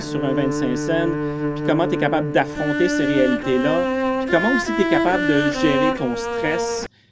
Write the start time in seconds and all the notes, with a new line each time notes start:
0.00 D3
2.55 D4
3.42 C4
4.28 F4
4.65 E4
5.11 D4
5.54 C4
5.96 A#3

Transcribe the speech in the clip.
sur un 25 cents? Puis comment tu es capable d'affronter ces réalités-là, puis comment aussi tu es capable de gérer ton stress,